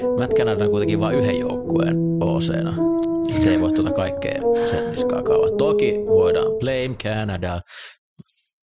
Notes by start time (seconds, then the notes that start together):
0.00 B3
0.28 A3
0.54 G#3
0.82 E3
1.09 B3
1.66 E3
2.76 E4
3.31 D#4
3.86 C#4
4.40 A#3
4.96 B3
5.25 A3
5.51 G#3
6.07 A3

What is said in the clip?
Matt Canada on kuitenkin vain yhden joukkueen OC-na. Se ei voi tuota kaikkea sen niskaa kaavaa. Toki voidaan blame Canada,